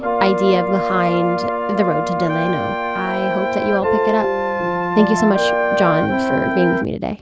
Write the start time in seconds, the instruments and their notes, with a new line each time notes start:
0.00 tuba A#3, trombone F4, horn D5, trumpet F5
2.29 trumpet G5
3.03 trombone E4, horn C5
3.81 tuba A3, trombone F4, trumpet A5
4.19 tuba G3
4.59 tuba F3
4.95 horn D5
5.14 horn E5
5.33 tuba A#3, horn D5, trumpet G5
6.07 tuba C4, trombone E4, horn C5
6.47 horn A#4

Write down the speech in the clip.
idea behind the road to Delano. I hope that you all pick it up. Thank you so much, John, for being with me today.